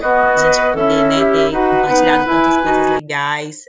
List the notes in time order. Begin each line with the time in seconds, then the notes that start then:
0.00 B3 F#4 D#5
0.41 B4
0.74 C#4 E4 A4 E5
1.15 G4
1.51 D#4 F#4 B4 F#5
1.86 B3 D#4
2.25 E4 G#5
2.62 D#4 F#4